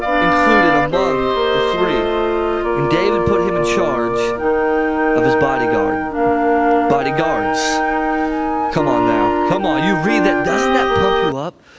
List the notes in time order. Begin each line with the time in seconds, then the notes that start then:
0.00 B3 D4 D5 F5
0.90 C4 G4 C5 D#5
1.34 A#3
1.74 A3 F4
2.63 A#3 A#4 D5
3.53 A#2
4.37 D#3 D#4 G5
6.09 D4 F5
6.16 A#3
6.97 D#4 G5
8.29 G#5
8.74 D4 F4 A#5
9.59 D#4 G5
10.04 D4 F4
10.44 C4 G4 D#5
10.88 A#3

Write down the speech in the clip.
included among the three. And David put him in charge of his bodyguard. Bodyguards. Come on now. Come on. You read that. Doesn't that pump you up?